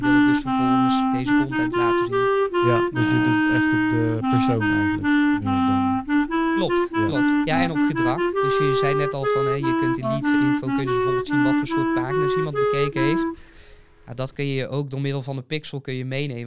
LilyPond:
\new Staff \with { instrumentName = "clarinet" } { \time 4/4 \tempo 4 = 144 d'4 c'2 d'8 dis'8 | f'4 g'4 f'4 dis'4~ | dis'2 c'4 dis'4 | d'4 c'4. d'8 e'4 |
f'8 e'8 d'4 c'8 d'8 e'8 f'8 | g'2 gis'4 e'4 | a8 d'4 cis'8 fis'4 d'4 | e'4 fis'4 gis'4 e'4 | }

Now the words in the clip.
wil ik dus vervolgens deze content laten zien. Ja, dus je Eh. doet het echt op de persoon eigenlijk, meer dan... Klopt, Ja. klopt. Ja, en op gedrag. Dus je zei net al van, hé, je kunt in lead info kun je dus bijvoorbeeld zien wat voor soort pagina's iemand bekeken heeft. Dat kun je ook door middel van een pixel kun je meenemen.